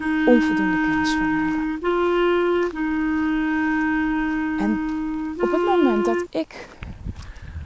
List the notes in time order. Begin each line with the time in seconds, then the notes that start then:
0.00 D#4
1.82 F4
2.72 D#4
5.36 F4